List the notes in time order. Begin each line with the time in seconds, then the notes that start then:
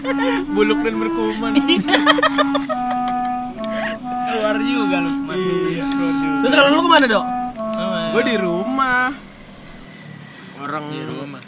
0.00 C#4
0.44 D4
0.89 E4
1.36 C#4
1.80 D4
2.22 C#4
2.66 B3
3.53 A3
4.00 B3
4.42 C#4
5.29 F#4
5.73 C#4
7.09 B3
7.53 A3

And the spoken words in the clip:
Buluk dan berkuman. Keluar juga lu. iya, keluar juga. Terus kalau lu ke mana dok? Gue di rumah. Orang Di rumah.